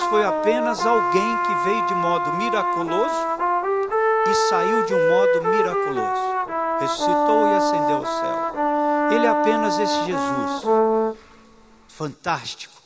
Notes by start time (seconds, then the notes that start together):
0.00 F4
0.26 D#4
0.79 F4
2.87 E4
3.38 F4
3.63 G4
3.90 A4
4.90 B4
5.43 A4
5.70 G4
5.95 F#4
6.47 E4
6.99 D4
8.02 E4
8.54 D4
10.10 C#4
10.62 A3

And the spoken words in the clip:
foi apenas alguém que veio de modo miraculoso e saiu de um modo miraculoso. Ressuscitou e ascendeu ao céu. Ele é apenas esse Jesus, fantástico,